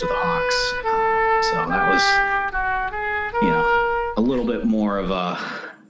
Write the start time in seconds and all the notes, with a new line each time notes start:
0.00 B4
0.83 A4
1.69 G4
2.52 F#4
2.91 G#4
3.32 A#4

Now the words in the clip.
to the Hawks. Uh, so that was you know a little bit more of a